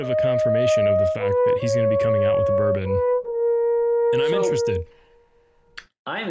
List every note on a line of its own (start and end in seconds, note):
0.00 1.19 D#5
1.19 1.59 B4
1.59 2.80 C#5
2.83 3.24 B4
3.24 4.86 A#4